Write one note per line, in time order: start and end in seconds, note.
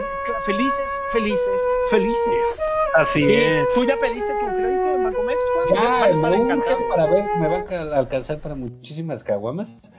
0.00 1.28 C#5
1.29 1.89 B4
1.89 2.53 A#4
2.58 2.85 D#5
2.85 3.17 C#5
3.20 3.82 B4
3.82 4.14 A#4
4.16 4.47 G#4
4.47 5.10 F#4
5.12 5.73 B4
5.73 7.01 A#4
7.03 7.67 G#4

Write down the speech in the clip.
Felices, felices, felices. Así Sí, es. ¿Tú ya pediste tu crédito en Bancomex, Juan? Ya, van a estar encantados. para ver, me van a alcanzar para muchísimas caguamas,